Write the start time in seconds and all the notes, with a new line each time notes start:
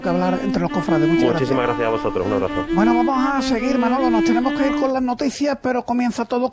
0.00 C4
0.69 D4
0.87 E4
1.31 D4
2.22 C4
2.47 D4
2.67 E4
3.14 D4
3.34 C4
3.58 B3
3.98 E4
4.42 D4